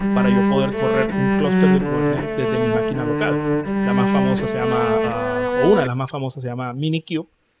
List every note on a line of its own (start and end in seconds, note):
0.00 0.72 G3
0.72 1.09 A3
1.11 1.44 G3
1.44 1.80 F#3
1.80 2.17 D3
2.21 2.93 A3
2.93 3.65 D3
3.65 4.38 G3
4.39 5.11 A3
5.11 5.84 B3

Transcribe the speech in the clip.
para yo poder correr un clúster de Kubernetes desde mi máquina local. La más famosa se llama, ah, o una de las más famosas se llama Minikube,